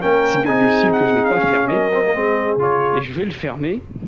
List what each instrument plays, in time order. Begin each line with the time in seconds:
0.00 tuba A#3, trombone C#4, horn A#4, trumpet G5
0.45 tuba C4, trombone D#4, horn G#4, trumpet G#5
0.92 trumpet F#5
1.24 tuba C#4, trumpet F5
1.35 trombone C#4
1.67 tuba F#3, horn A#4, trumpet D#5
1.93 trombone C4
2.04 trombone A#3
2.14 tuba G#3, trombone C4, horn G#4
2.56 tuba C#3, trombone F4, trumpet C#5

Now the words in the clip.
single use seal que je n'ai pas fermé. Et je vais le fermer